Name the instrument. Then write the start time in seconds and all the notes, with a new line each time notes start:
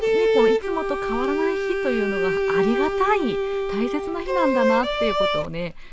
violin
0.00 A4
0.61 G4
4.26 C5
4.83 D5